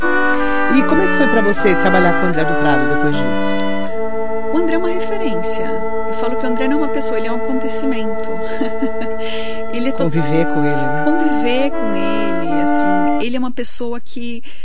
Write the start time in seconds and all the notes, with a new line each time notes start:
0.00 B3 D4 F#4 D5
0.38 G4
0.76 F#3 A4
1.53 E3 C#4 G4 E5
2.31 D3 D4 F#4 F#5
3.11 G3 B4 E5
3.88 A3 C#4 A4
10.12 D4 F#5
11.69 C#4 E4 E5
12.44 D4 F5